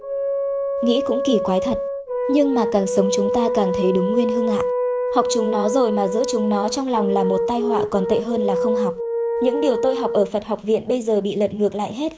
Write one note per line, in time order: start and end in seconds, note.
0.00 2.06 C#5
2.06 2.40 B4
2.40 2.75 A#4
2.75 6.89 B4
6.92 7.54 A#4
7.54 7.89 G#4
7.91 8.25 A#4
8.27 8.95 B4
8.95 10.33 A#4